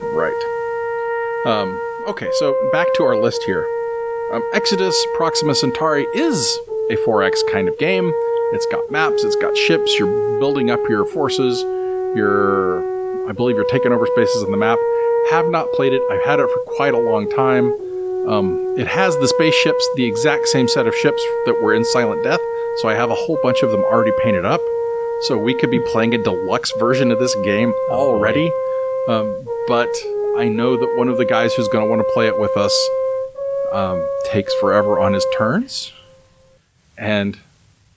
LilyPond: \new Staff \with { instrumentName = "horn" } { \time 4/4 \tempo 4 = 54 ais'2 c''4 ais'4~ | ais'2 a'4 ais'4 | gis'2 fis'2 | b'4 ais'4 b'4 ais'8 gis'8 |
fis'4 b'4 ais'2~ | ais'4 c''4 ais'2 | c''2~ c''8 ais'8 gis'8 ais'8 | c''2 cis''4 c''4 | }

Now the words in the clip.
Right. Um, okay, so back to our list here. Um, Exodus Proxima Centauri is a 4X kind of game. It's got maps, it's got ships, you're building up your forces, you're, I believe you're taking over spaces on the map. Have not played it. I've had it for quite a long time. Um, it has the spaceships, the exact same set of ships that were in Silent Death, so I have a whole bunch of them already painted up. So we could be playing a deluxe version of this game Oh, already. Um, but I know that one of the guys who's going to want to play it with us um, takes forever on his turns, and